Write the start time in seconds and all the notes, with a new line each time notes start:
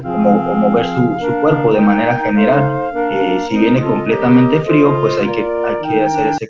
0.00 F3 C4 G#4 F5
1.19 A#3 D4 A#4
1.73 D#4 G5
2.34 A3 C5 F5
2.91 A#3 D4 A#4
3.49 C4 D#4 D#5
3.78 F4 A4
4.05 C#4 G4 A#4
4.64 A3 F4 C5
5.22 A#3 A#4 D5
5.78 D#3 D#4 G5
6.11 D4